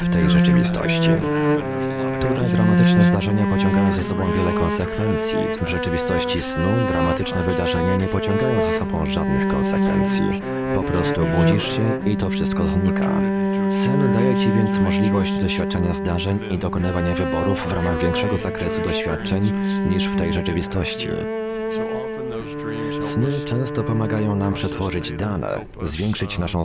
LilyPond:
\new Staff \with { instrumentName = "cello" } { \time 4/4 \tempo 4 = 75 f4 e8 d8 c4 f4 | g4 gis4 a4 b4 | c'4 b4 a4 g4~ | g4 c8 d8 e8 c8 g4~ |
g1~ | g4 c'4 b4 a4 | g2 a2 | d1 | }